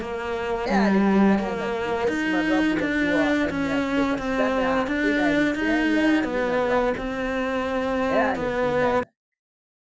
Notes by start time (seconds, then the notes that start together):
0.00 A#3
0.69 G3
1.39 A#3
2.07 D#4
2.79 D4
3.49 C#4
4.18 C4
4.87 D4
5.54 D#4
6.23 B3
6.97 C4
8.35 B3